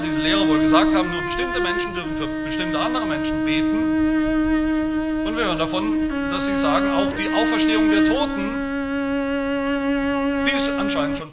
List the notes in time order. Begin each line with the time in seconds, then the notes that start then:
0.00 D#4
1.01 F4
2.02 D#4
6.09 C#4
7.15 D#4
8.14 C#4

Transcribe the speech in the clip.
diese Lehrer wohl gesagt haben, nur bestimmte Menschen dürfen für bestimmte andere Menschen beten. Und wir hören davon, dass sie sagen, auch die Auferstehung der Toten, die ist anscheinend schon